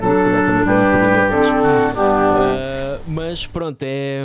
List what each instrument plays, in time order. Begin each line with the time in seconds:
0.00 bassoon F#3, clarinet D4, oboe A4, flute A4
0.64 bassoon G3, oboe G4, flute B4
1.29 bassoon D3, clarinet C4, flute A4
1.62 oboe F#4
1.93 bassoon G2, clarinet B3, oboe D4, flute G4